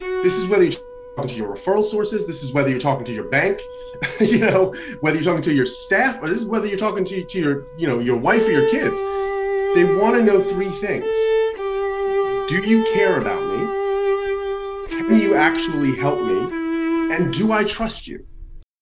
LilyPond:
\new Staff \with { instrumentName = "violin" } { \time 4/4 \tempo 4 = 109 fis'4 b'2.~ | b'1~ | b'1~ | b'2. a'4 |
g'1 | a'4 g'2 a'4 | g'2. e'4~ | e'4 fis'4 e'2 | }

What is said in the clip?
this is whether you're talking to your referral sources, this is whether you're talking to your bank, you know, whether you're talking to your staff, or this is whether you're talking to, to your, you know, your wife or your kids. They want to know three things. Do you care about me? Can you actually help me? And do I trust you?